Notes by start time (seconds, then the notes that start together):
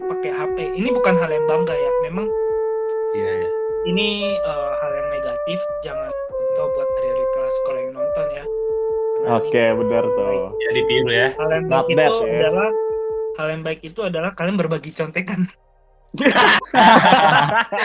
0.00 F#4
0.84 B4
1.26 A#4
1.67 B4
2.13 A4
4.19 D5
5.88 D#5
6.08 C#5
6.31 C5
7.96 D5
8.42 A4
9.64 B4
10.49 A4
11.11 G4
11.35 A4
11.52 F#4
11.76 B4
12.16 A4